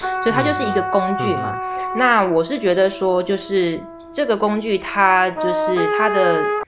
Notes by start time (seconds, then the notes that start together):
0.01 F#4
2.15 E4
5.36 D#4
5.76 G#4